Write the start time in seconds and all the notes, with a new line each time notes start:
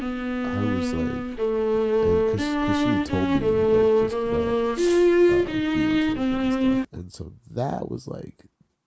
0.00 B3
1.37 A3
2.37 D4
3.09 C#4
3.41 A3
4.11 A#3
4.77 F4
5.47 D#4
6.15 C4